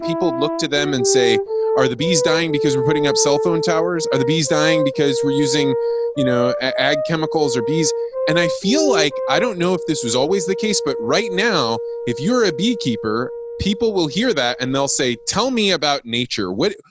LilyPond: \new Staff \with { instrumentName = "horn" } { \time 4/4 \tempo 4 = 122 e'4. fis'8 g'4 a'4 | b'4 a'2. | ais'4 c''4 ais'2~ | ais'8 d''4 dis''4 ais'4.~ |
ais'8 c''4 g'4 c''4 ais'8~ | ais'1~ | ais'1~ | ais'1 | }